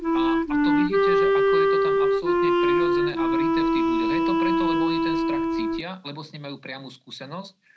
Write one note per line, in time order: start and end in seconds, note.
0.00 0.45 E4
0.46 0.90 D4
0.90 2.22 G4
2.22 3.12 F4
3.13 5.80 E4